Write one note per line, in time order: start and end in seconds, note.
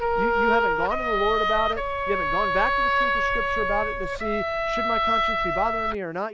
0.00 0.88 A#4
0.90 1.75 D#5
1.75 4.18 C#5
4.19 5.95 E5